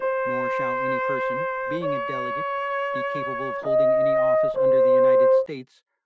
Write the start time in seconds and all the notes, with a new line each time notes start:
0.00 C5
1.81 C#5
3.63 D#5
4.55 C5